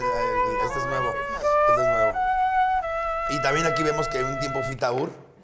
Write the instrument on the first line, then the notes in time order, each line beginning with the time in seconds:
flute
0.00 B4
0.69 C#5
1.41 D5
1.76 E5
2.12 F#5
2.81 E5